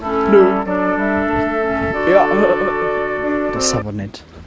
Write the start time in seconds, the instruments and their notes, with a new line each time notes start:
0.00 bassoon A3, clarinet C#4, oboe E4, flute A4
0.34 bassoon G3
0.65 bassoon F#3, clarinet D4, oboe A4, flute D5
0.96 bassoon G3, flute E5
1.26 bassoon A3
1.61 clarinet C#4
1.91 bassoon D3, clarinet F#4, flute D5
3.22 bassoon D4
3.53 bassoon C4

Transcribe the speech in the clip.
Nö. Echt? Ja, Das ist aber nett.